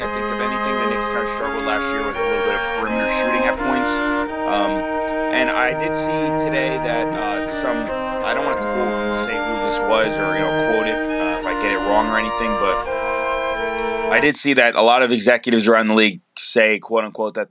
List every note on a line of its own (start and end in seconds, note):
0.00 1.41 G#3
0.00 2.13 G#4
0.00 1.41 C5
0.00 1.43 D#5
1.41 2.12 C#4
1.41 2.84 C#5
1.41 2.13 F5
2.13 2.86 A#3
2.13 2.86 A#4
2.13 2.85 G5
2.85 3.57 C4
2.85 3.58 D#4
2.85 3.55 C5
2.85 3.56 G#5
3.55 4.26 D4
3.55 4.28 F4
3.55 7.84 A#4
3.55 4.26 F5
4.26 5.69 D#4
4.26 9.28 D#4
4.26 8.55 G5
5.69 7.12 D#3
7.14 7.50 D#4
7.51 7.87 D4
7.87 8.21 C4
7.87 9.28 C5
8.21 8.57 A#3
8.55 9.28 G#3
8.55 9.98 F5
9.28 9.99 A#3
9.28 10.00 D4
9.28 12.11 A#4
10.00 10.71 D#3
10.00 11.43 D#4
10.00 11.07 G5
10.71 11.42 D#4
11.07 11.42 G#5
11.42 12.12 D4
11.42 12.87 F4
11.42 12.85 A#5
12.11 13.55 A#3
12.11 12.83 D5
12.85 14.26 E4
12.85 13.57 C5
12.85 14.26 G5
13.55 14.26 A3
13.55 14.26 A#4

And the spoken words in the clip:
I think of anything, the Knicks kind of struggled last year with a little bit of perimeter shooting at points. Um, and I did see today that uh, some I don't want to quote say who this was or you know quote it uh, if I get it wrong or anything, but I did see that a lot of executives around the league say quote unquote that